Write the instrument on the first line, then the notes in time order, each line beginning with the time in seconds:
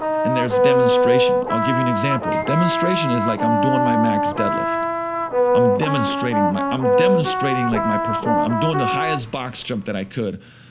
trombone
0.00 D#4
0.49 B3
1.48 E4
2.21 D#4
2.45 E4
3.38 D4
4.36 E4
5.31 B3
5.84 C#4
6.31 D4
6.53 C#4
6.82 B3
7.24 F#4
7.74 E4
8.25 D4
8.49 E4
8.73 F#4